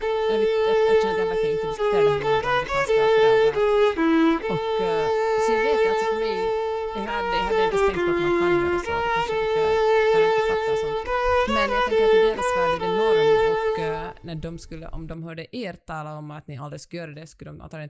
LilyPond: \new Staff \with { instrumentName = "violin" } { \time 4/4 \tempo 4 = 136 a'1 | gis'4 a'8 b'8 cis''8 a'4. | gis'4 e'4 a'2~ | a'1 |
ais'4 a'8 g'8 f'2 | ais'4 a'2.~ | a'4 b'4 cis''8 b'8 a'4 | b'4 a'2. | }